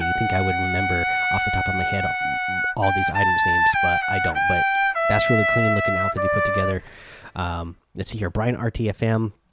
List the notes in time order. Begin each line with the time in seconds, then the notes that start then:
0.00 F#5
2.82 G5
3.14 A5
3.73 G5
4.02 F#5
4.34 G5
4.94 E5
6.16 D5